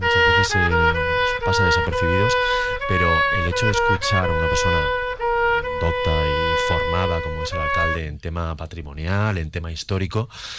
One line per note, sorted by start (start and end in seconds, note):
0.01 0.48 A#4
0.49 0.70 G#4
0.70 0.93 A#4
0.93 1.40 B4
1.41 1.87 A#4
1.91 2.80 B4
2.80 3.50 C#5
3.51 3.73 B4
3.73 3.96 A#4
4.01 4.22 C#5
4.22 5.16 B4
5.19 5.62 A#4
5.62 7.50 B4
7.50 7.97 C#5